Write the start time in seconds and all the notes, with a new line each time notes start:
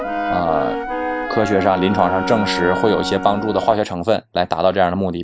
0.00 G#3 D#4 B4 F5
0.43 A#3 C#4 A#4 F#5
0.86 B3 D#4 G#4
1.25 C#4 F5
1.69 F#3 A#4 F#5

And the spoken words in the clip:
呃，科学上、临床上证实会有一些帮助的化学成分，来达到这样的目的。